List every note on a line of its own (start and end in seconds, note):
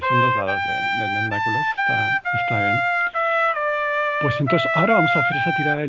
0.01 0.46 C5
0.47 1.31 G5
1.31 1.75 A5
1.77 2.21 G5
2.24 3.13 F5
3.13 3.54 E5
3.54 4.43 D5
4.46 4.87 E5
4.87 5.31 F5
5.31 5.76 G5